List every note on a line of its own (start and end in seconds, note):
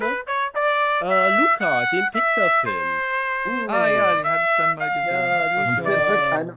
0.00 0.26 B4
0.27 0.53 C#5
0.54 1.07 D5
1.09 1.59 E5
1.59 2.12 F#5
2.13 2.65 E5
2.65 3.71 C5
3.71 4.23 D5
4.23 4.76 E5
4.79 5.84 F5
5.84 6.37 D5